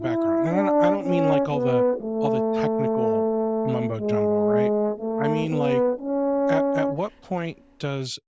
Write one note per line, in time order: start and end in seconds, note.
0.00 0.49 E4
0.49 0.98 D4
0.98 1.48 C#4
1.48 1.98 B3
2.00 3.97 A3
3.97 4.97 G#3
4.97 5.47 A3
5.49 5.97 B3
5.97 6.97 C#4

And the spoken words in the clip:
background? And I don't, mean like all the all the technical mumbo jumbo, right? I mean like at, at what point does